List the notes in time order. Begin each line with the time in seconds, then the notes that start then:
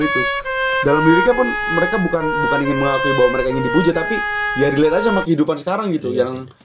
0.00 C#5
0.44 C5
0.86 A#4
1.29 G#4
2.19 A#4
2.63 C5
3.48 A#4
3.92 G#4
4.82 A#4